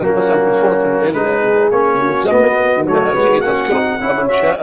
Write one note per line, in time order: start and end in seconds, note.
0.00 1.13 F#3
0.00 1.15 A#3
0.00 1.14 C#4
0.00 1.12 F#4
1.12 1.70 G#3
1.12 1.72 D#4
1.12 1.99 G#4
1.12 1.69 B4
1.71 2.28 A#3
1.71 2.29 C#4
1.71 2.28 C#5
1.99 3.99 F#4
2.28 2.86 B3
2.28 2.83 B3
2.28 2.85 D#5
2.83 3.12 F#3
2.83 3.12 A3
2.83 3.40 C#5
3.12 3.42 G#3
3.12 3.41 B3
3.40 3.70 A#3
3.40 3.71 C#4
3.40 4.26 F#5
3.70 3.98 C4
3.70 3.99 D#4
4.00 4.56 C#4
4.00 4.29 E4
4.00 4.56 C#5
4.27 4.56 F#4
4.27 4.56 E5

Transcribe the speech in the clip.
لك مثلا في سورة المزمل إن هذه تذكرة فمن شاء